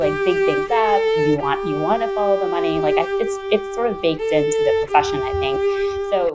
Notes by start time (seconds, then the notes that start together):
0.00 G4
0.68 A4
1.39 G4
4.18 A4
4.88 G4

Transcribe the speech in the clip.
like dig things up. You want you want to follow the money. Like I, it's it's sort of baked into the profession, I think. So it